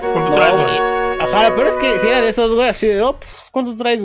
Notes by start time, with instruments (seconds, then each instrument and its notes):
0.00 bassoon A#3, clarinet F#4, oboe C#5, flute F#5
1.16 bassoon B3, flute D#5
1.75 oboe B4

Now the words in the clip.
¿Cuánto No, traes, güey. güey? Ajá, pero es que si era de esos, güey, así de, oh, pues, ¿cuánto traes,